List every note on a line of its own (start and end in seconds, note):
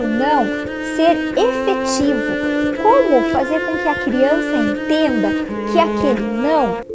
0.00 0.67 D4
0.67 1.35 D#4
1.36 2.04 C4
2.06 2.74 D4
2.76 3.39 E4
3.39 4.08 F4
4.12 4.76 D4
4.76 5.44 D#4
5.48 6.16 G#3
6.19 6.83 A#3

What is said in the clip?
o não ser efetivo? Como fazer com que a criança entenda que aquele não